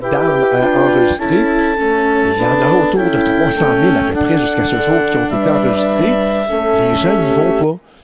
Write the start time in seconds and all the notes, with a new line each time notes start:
0.00 E4 G4 B4 G5
0.60 D4 F4
1.17 C#4 E4 A4 A5
1.77 A3 C#4
2.36 B3 D4
2.95 C#4 E4 G5
3.54 A3 C#4
4.12 D4 F#5
4.71 D3
5.29 G3 B4 E5
6.47 A3 C#4 A4
7.10 G4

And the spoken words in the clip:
d'armes à enregistrer. il y en aura autour de 300 000 à peu près jusqu'à ce jour qui ont été enregistrés. Les gens n'y vont pas.